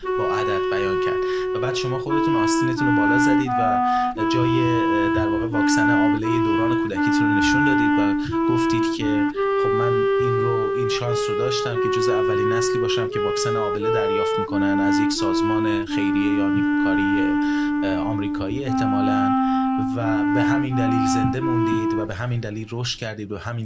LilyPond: \new Staff \with { instrumentName = "clarinet" } { \time 4/4 \tempo 4 = 87 fis'2. e'4 | d'4 b4 e'2 | d'4 e'4 d'2 | e'4 d'8 g'2~ g'8 |
gis'4 fis'2 gis'4 | a'4 d'4 e'4 d'4~ | d'2. c'4~ | c'4 d'4 c'4 e'4 | }